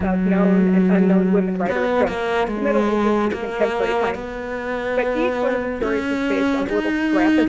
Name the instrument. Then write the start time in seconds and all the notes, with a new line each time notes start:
cello
0.00 F#3
1.68 B3
2.07 A#3
2.47 G#3
3.33 A#3
4.14 B3
5.83 C#4
6.69 D#4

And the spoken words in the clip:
of known and unknown women writers from the Middle Ages to the contemporary times. But each one of the stories is based on a little scrap of